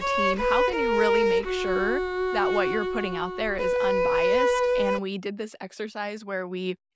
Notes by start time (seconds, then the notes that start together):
0.00 C#5
0.37 B4
0.71 A#4
1.44 F#4
3.58 B4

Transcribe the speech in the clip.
team, how can you really make sure that what you're putting out there is unbiased? And we did this exercise where we